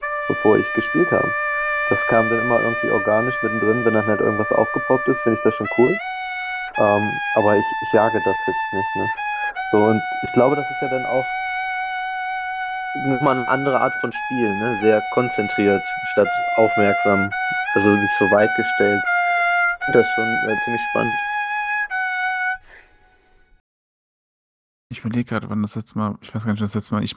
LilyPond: \new Staff \with { instrumentName = "trumpet" } { \time 4/4 \tempo 4 = 85 d''1~ | d''1 | e''8 fis''4 gis''4 a''4.~ | a''4 gis''8 fis''2~ fis''8~ |
fis''1 | gis''4 fis''2 f''4~ | f''8 fis''8 gis''4 fis''4 f''4 | fis''4 gis''2 fis''4 | }